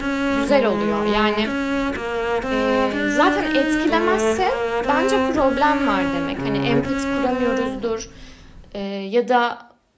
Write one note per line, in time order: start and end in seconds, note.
0.00 0.47 C#4
0.47 1.45 G#3
1.45 1.94 C#4
1.96 2.42 A#3
2.42 2.91 C4
2.92 3.41 D4
3.41 3.88 D#4
3.88 4.36 A3
4.36 4.84 A#3
4.84 5.33 C4
5.38 6.35 C#4
6.37 6.83 C#3
6.83 7.29 C#4
7.29 7.78 C4